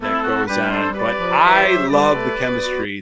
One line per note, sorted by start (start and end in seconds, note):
0.00 0.44 A3
0.00 0.46 C4
0.00 0.22 E4
0.00 0.46 A4
0.22 0.46 F#4
0.46 1.18 G3
0.46 0.94 D4
0.46 0.71 G4
0.46 0.70 B4
0.70 0.93 A4
0.70 0.94 C5
0.93 2.61 G4
0.93 1.40 B4
0.93 1.44 D5
1.18 1.42 F3
1.42 1.67 E3
1.42 1.89 C5
1.42 1.89 E5
1.68 1.90 F#3
1.89 2.13 G3
1.89 2.85 B4
1.89 2.84 D5
2.13 2.37 A3
2.38 2.85 B3
2.61 2.85 F#4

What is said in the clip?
that goes on, but I love the chemistry